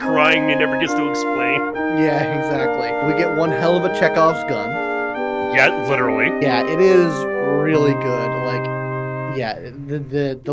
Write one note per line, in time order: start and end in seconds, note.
0.00 0.86 C4
0.00 0.86 D#4
0.00 0.87 C5
0.00 0.86 G#5
0.86 1.71 D4
0.86 1.72 F4
0.86 4.72 A#4
0.86 1.71 F5
1.72 2.58 D#4
1.72 2.57 D#4
1.72 2.58 G5
2.57 3.00 A#3
2.57 3.42 D4
2.57 3.43 F5
3.01 3.44 G#3
3.42 3.87 G3
3.42 4.71 D#4
3.42 4.28 G5
3.87 4.29 G#3
4.28 5.14 A#3
4.28 5.14 F5
4.71 6.42 D4
4.71 5.15 G#4
5.14 6.00 B3
5.14 9.43 G4
5.14 6.00 G5
6.00 6.86 C4
6.00 6.87 D#5
6.45 7.30 C4
6.86 7.72 G3
6.86 7.73 D5
7.30 7.69 B3
7.69 9.43 C3
7.69 9.41 D#4
7.69 9.44 C5